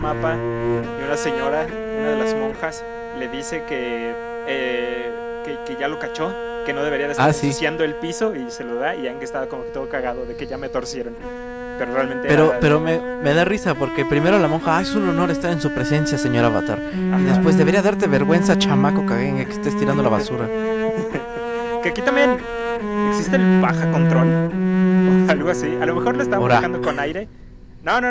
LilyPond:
\new Staff \with { instrumentName = "cello" } { \time 4/4 \tempo 4 = 71 ais,4 ais4 a4 ais4~ | ais1~ | ais1~ | ais4~ ais16 b2~ b8.~ |
b16 e'4 cis'4 d'4.~ d'16 | fis4 g2 gis4 | a4 ais4 b8 ais8 gis8 fis8 | e4 fis4 b,2 | }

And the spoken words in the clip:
mapa y una señora, una de las monjas, le dice que, eh, que, que ya lo cachó, que no debería de estar Ah, sí. el piso y se lo da y Ang estaba como que todo cagado de que ya me torcieron. Pero realmente Pero, era- pero me, me da risa porque primero la monja, ah, es un honor estar en su presencia, señor Avatar. Y después debería darte vergüenza, chamaco caguengue, que estés tirando la basura. que aquí también existe el paja control o algo así. A lo mejor lo Ora. manejando con aire. No, no,